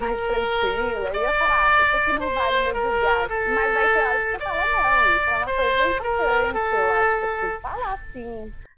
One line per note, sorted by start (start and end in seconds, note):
0.00 1.09 A#4
1.13 2.20 D5
2.20 2.73 C5
2.73 3.28 A#4
3.29 4.38 A4
4.39 5.46 D5
5.46 6.00 C5
6.03 6.54 A#4
6.54 7.63 A4